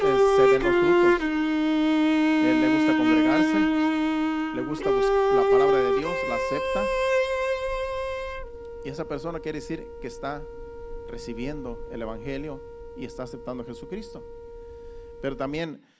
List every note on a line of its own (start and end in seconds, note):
0.00 0.60 G4
0.62 1.19 F4
1.19 4.79 D#4
4.82 6.02 G4
6.02 8.42 C5
8.43 15.60 A#4